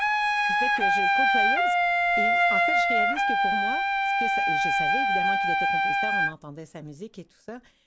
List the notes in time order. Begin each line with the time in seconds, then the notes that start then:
0.00 G#5
0.80 G5
1.56 F5
3.15 G5